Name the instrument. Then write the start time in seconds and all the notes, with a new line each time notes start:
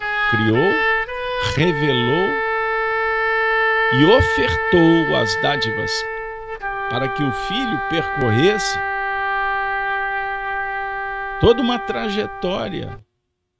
oboe
0.00 G#4
0.53 A4
1.07 B4
1.59 A4
6.60 G4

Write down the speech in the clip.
criou, revelou e ofertou as dádivas para que o filho percorresse toda uma trajetória